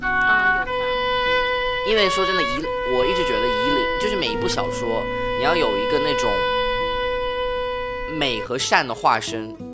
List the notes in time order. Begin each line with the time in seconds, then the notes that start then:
0.01 F#4
0.66 B4
1.94 C#5
2.62 B4
4.24 A#4
4.55 B4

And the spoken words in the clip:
啊，有吧。因为说真的，夷我一直觉得夷陵就是每一部小说，你要有一个那种美和善的化身，